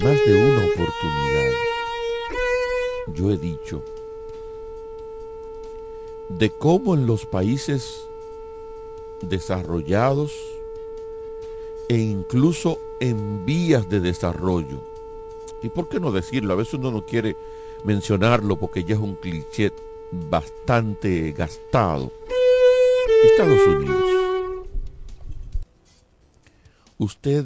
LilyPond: \new Staff \with { instrumentName = "violin" } { \time 4/4 \tempo 4 = 78 gis'4 ais'2 b'4 | a'1~ | a'1~ | a'1~ |
a'1~ | a'1~ | a'1~ | a'4 b'4 a'8 g'8 fis'4 | }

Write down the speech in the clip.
más de una oportunidad, yo he dicho de cómo en los países desarrollados e incluso en vías de desarrollo, y por qué no decirlo, a veces uno no quiere mencionarlo porque ya es un cliché bastante gastado, Estados Unidos. Usted